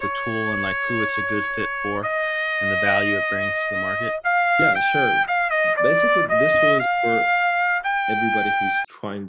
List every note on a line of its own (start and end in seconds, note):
0.00 2.02 C#5
2.02 4.20 D#5
4.24 4.75 F5
4.75 5.26 G5
5.27 5.49 F5
5.49 5.75 D#5
5.76 6.27 D5
6.28 6.79 D#5
6.79 7.82 F5
7.83 8.85 G5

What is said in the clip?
the tool and like who it's a good fit for and the value it brings to the market? Yeah, sure. Basically, this tool is for everybody who's trying